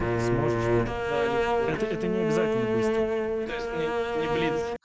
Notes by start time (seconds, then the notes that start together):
0.00 A#2
0.86 A#3
1.77 A3
3.48 A#3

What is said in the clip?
Сможешь? Да, легко. Это, это не обязательно быстро. То есть не, не блиц.